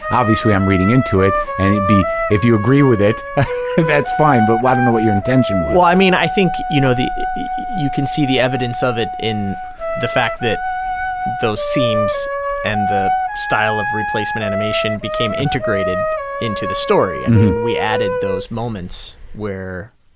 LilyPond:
\new Staff \with { instrumentName = "flute" } { \time 4/4 \tempo 4 = 104 dis''4 e''4 d''8 cis''8 d''8 e''8 | cis''2 b'4 fis''4 | g''8 fis''8 e''4 fis''2~ | fis''1~ |
fis''4 e''4 fis''2 | d''4 cis''4 fis''4 gis''4~ | gis''4 e''4 dis''8 e''16 fis''16 dis''4 | cis''2 ais'4 b'4 | }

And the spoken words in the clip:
Obviously, I'm reading into it, and it'd be if you agree with it, that's fine. But I don't know what your intention was. Well, I mean, I think you know the you can see the evidence of it in the fact that those seams and the style of replacement animation became integrated into the story. I mm-hmm. mean, we added those moments where